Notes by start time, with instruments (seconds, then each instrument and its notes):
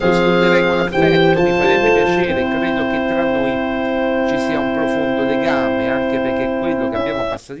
0.00 tuba F3, horn C4, clarinet G#4, oboe F5
0.90 tuba E3, horn G4, clarinet C5, oboe G5
1.36 tuba F3, horn F4, oboe A5
1.62 tuba G3
1.81 tuba A3
2.03 tuba F3
2.27 tuba C4, horn E4, oboe G5
6.93 tuba C#4, clarinet E5